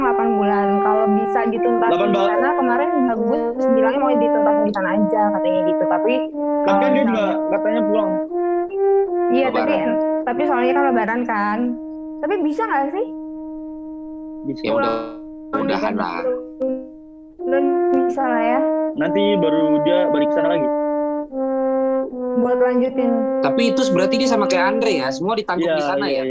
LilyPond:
\new Staff \with { instrumentName = "horn" } { \time 4/4 \tempo 4 = 76 g'2 f'2 | ais8 c'8 d'4 dis'2 | d'4 dis'4. f'8 g'8 f'8 | dis'4 f'4 dis'2~ |
dis'1~ | dis'2 f'4 dis'4 | d'2. c'4 | b4 c'2. | }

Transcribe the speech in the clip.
8 bulan. Kalau bisa dituntasin Delapan di sana, kemarin bagus bilangnya mau dituntasin di sana aja katanya gitu. Tapi Tapi kan dia misalnya- juga katanya pulang. Iya, tapi tapi soalnya kan lebaran kan. Tapi bisa nggak sih? Bisa. Ya udah, mudahan Pulang lah. bisa lah ya. Nanti baru dia balik ke sana lagi. Buat lanjutin. Tapi itu berarti dia sama kayak Andre ya, semua ditanggung Iya, di sana iya, ya, iya.